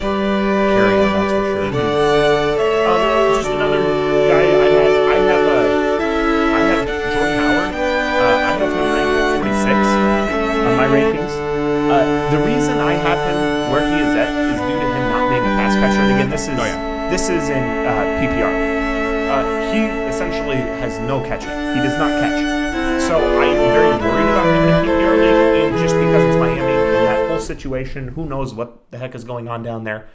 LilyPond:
<<
  \new Staff \with { instrumentName = "violin" } { \time 4/4 \tempo 4 = 70 d''2 fis''4 e''4 | d''2. e''4 | fis''4 g''4 fis''4 e''4~ | e''4 fis''2.~ |
fis''2 g''4 e''4~ | e''1~ | e''4 fis''2 d''4 | e''8 d''8 c''4 b'4 c''4 | }
  \new Staff \with { instrumentName = "violin" } { \time 4/4 b'2 d''4 cis''4 | a'1~ | a'4 b'4 fis'4 b'4 | a'1~ |
a'4 b'2 a'4~ | a'1~ | a'2. gis'8 a'8 | b'4 a'4 gis'4 a'4 | }
  \new Staff \with { instrumentName = "viola" } { \time 4/4 g'2 a'4. g'8 | fis'2. e'4 | d'1 | cis'4 d'2.~ |
d'2. cis'4~ | cis'1~ | cis'4 d'4. e'8 f'4 | e'1 | }
  \new Staff \with { instrumentName = "cello" } { \time 4/4 g2 d4 a4 | d2 d'4 cis'4 | d'4 b4 a4 g4 | a4 d2. |
d'4 b4 g4 a4~ | a1~ | a4 d'4. c'8 b8 a8 | gis8 e8 a4 e4 a4 | }
>>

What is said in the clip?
Kerryon. That's for sure. Mm-hmm. Um, just another guy I had. I have uh, I have Jordan Howard. Uh, I have him ranked at 46 on my rankings. Uh, the reason I have him where he is at is due to him not being a pass catcher. And again, this is Oh, yeah. this is in uh, PPR league. Uh, he essentially has no catching. He does not catch. So I am very worried about him in a PPR league, and just because it's Miami and that whole situation, who knows what the heck is going on down there.